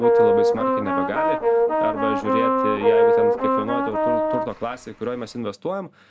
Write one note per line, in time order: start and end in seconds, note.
0.00 0.56 A#3
0.57 0.83 C4
0.83 1.11 C#4
1.14 1.41 D#4
1.41 1.68 A#3
1.68 1.95 D#4
1.95 2.23 C#4
2.24 2.80 C4
2.81 3.37 A#3
3.38 3.65 C4
3.65 3.93 C#4
3.93 4.49 D#4